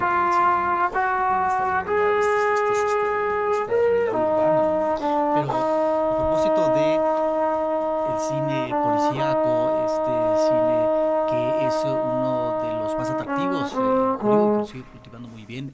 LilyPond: \new Staff \with { instrumentName = "trombone" } { \time 4/4 \tempo 4 = 131 f'2 fis'2 | gis'1 | ais'4 dis'2 d'4 | dis'1~ |
dis'2. d'4 | dis'1~ | dis'1~ | dis'4 cis'4 c'4 gis4 | }